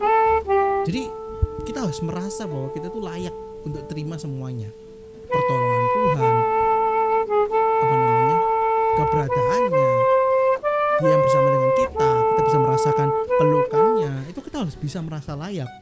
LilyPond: \new Staff \with { instrumentName = "saxophone" } { \time 4/4 \tempo 4 = 136 a'4 g'4 a'2~ | a'1~ | a'1 | b'2 a'2~ |
a'8 gis'8 a'2.~ | a'4 b'4 c''2 | d''4 c''2 a'4~ | a'2 b'4 a'4 | }